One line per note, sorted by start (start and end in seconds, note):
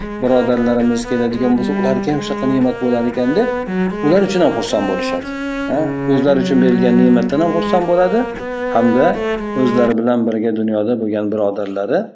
0.00 0.26 G#3
0.26 0.52 A#3
0.53 0.79 B3
0.81 1.04 A#3
1.04 1.30 B3
1.34 1.56 G#3
1.56 2.08 G3
2.11 2.62 G#3
2.62 3.14 A#3
3.14 3.66 B3
3.66 3.90 F#3
3.90 4.16 G#3
4.18 4.69 A#3
4.69 5.21 C4
5.22 5.74 C#4
5.74 6.26 C#3
6.26 7.30 F#3
7.31 7.82 G#3
7.82 8.34 A#3
8.38 9.14 B3
9.14 9.38 A3
9.38 9.91 G#3